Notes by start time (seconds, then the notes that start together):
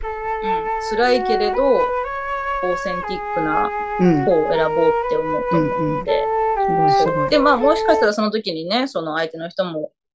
0.02 A4
1.03 F#4
1.53 B4
2.04 C#5
3.03 G#4
4.03 F#4
4.29 G#4
4.53 A#4
5.02 B4
6.07 A4
6.56 G4
7.05 C5
7.32 B4
7.59 A4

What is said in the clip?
うん、辛いけれど、オーセンティックなうん、方を選ぼうって思うと思って。すごいすごい。で、まあもしかしたらその時にね、その相手の人も、